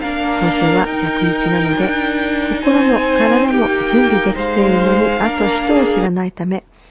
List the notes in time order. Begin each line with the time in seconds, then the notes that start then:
0.00 A#3 D4 A#4 F5
0.84 D#4 G5
1.76 D4
2.60 C4 C5 G#5
3.47 A#3 G4 G5
4.34 G#3 C5 F5
5.20 A#3 D4 A#4
5.67 G#4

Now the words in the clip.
今週は逆位置なので、心も体も準備できているのにあと一押しがないため